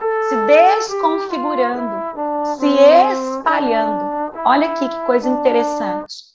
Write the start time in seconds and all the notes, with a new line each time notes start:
0.00 A4
0.88 G4
1.30 F4
1.74 E4
2.15 D4
2.57 C4
3.45 D4
4.34 E4
5.21 D4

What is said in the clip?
se desconfigurando, se espalhando. Olha aqui que coisa interessante,